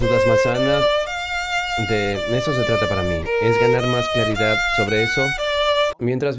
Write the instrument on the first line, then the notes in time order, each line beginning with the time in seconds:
violin
0.01 C5
0.54 D5
1.06 F5
2.14 D5
3.25 A#4
3.78 D#5
4.35 F5
4.87 F#5
5.38 D5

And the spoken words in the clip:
dudas más sanas de eso se trata para mí, es ganar más claridad sobre eso. Mientras